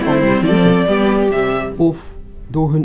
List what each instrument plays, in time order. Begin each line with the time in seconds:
0.00 cello A3, viola C4, violin E4 C5
0.22 cello G3
0.41 cello F3, violin A4 D5
0.87 cello G3, viola B3, violin G4
1.30 cello C3, viola G3, violin E5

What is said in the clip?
andere kindjes. Of door hun